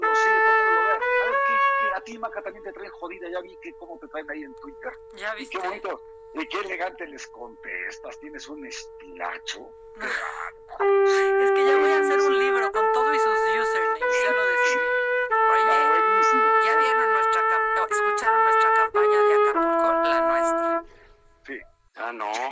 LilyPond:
\new Staff \with { instrumentName = "trumpet" } { \time 4/4 \tempo 4 = 92 a'4. b'8 cis''4 a'4~ | a'1~ | a'1~ | a'1~ |
a'8 g'2. a'8~ | a'4. b'2 a'8~ | a'2.~ a'8 gis'8 | a'4 gis'4 e'2 | }